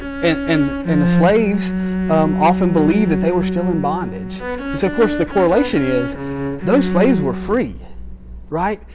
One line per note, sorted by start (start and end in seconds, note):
0.00 0.84 C#4
0.84 1.28 F3
1.30 4.39 F#3
4.39 4.58 B3
4.58 4.80 C#4
4.83 5.27 D4
5.30 5.49 C#4
5.49 5.71 B3
5.73 6.14 C#4
6.14 6.59 C#3
6.61 7.50 F#3